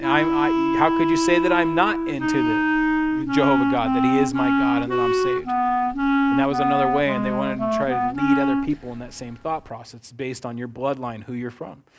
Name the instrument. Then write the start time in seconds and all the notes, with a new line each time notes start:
clarinet
0.00 E4
2.17 D#4
3.25 C#4
3.81 C4
4.31 C#4
4.87 F#4
5.43 B3
5.94 C#4
6.48 B3
7.03 G#3
7.57 A3
7.86 B3
8.13 C#4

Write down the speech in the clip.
I'm, I, how could you say that I'm not into the Jehovah God, that He is my God, and that I'm saved? And that was another way, and they wanted to try to lead other people in that same thought process based on your bloodline, who you're from.